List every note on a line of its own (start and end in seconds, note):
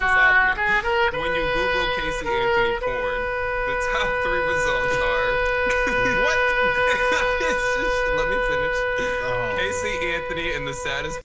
0.00 0.55 F#4
0.56 0.83 G#4
0.83 1.11 A#4
1.12 2.24 B4
2.24 2.80 A#4
2.81 11.21 B4